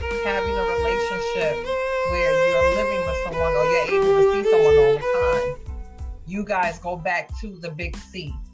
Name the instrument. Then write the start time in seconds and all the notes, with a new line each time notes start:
violin
0.00 A#4
1.64 C5
3.32 B4
3.89 G4
4.43 A4
5.00 B4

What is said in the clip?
having a relationship where you're living with someone or you're able to see someone all the time, you guys go back to the big C